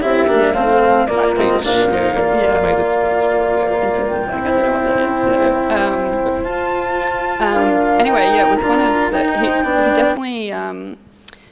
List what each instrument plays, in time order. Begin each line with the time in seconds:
0.00 bassoon C4, cello E4, horn G4, flute E5
0.27 bassoon A#3, cello D4
0.53 bassoon A3, cello C4, horn A4, flute F5
1.06 bassoon A#3, cello A#3, horn F4, flute D5
1.36 cello C4, flute D#5
1.62 bassoon A#2, cello D4, horn A#4, flute F5
1.90 cello D#4, horn C5
2.14 bassoon A#3, cello F4, horn D5
4.05 flute G5
4.30 bassoon C4, cello E4, horn C5
6.43 bassoon F4, cello F4, flute A5
7.51 bassoon D4, horn A#4, flute F5
8.04 cello D#4, bassoon D#4, flute G5
8.55 flute A#5
8.62 bassoon D4, cello F4
9.10 bassoon D#4, cello D#4, flute G5
9.40 horn C5
9.62 bassoon B3, cello D4, horn D5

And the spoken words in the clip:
right, yeah. sort of quite speech, possibly. Yeah, Yeah. automated speech, whatever. Yeah. And yeah, she's just yeah, like, I don't yeah, know what yeah. that is. Yeah. Yeah. Um, um, anyway, yeah, it was one of the. He he definitely um,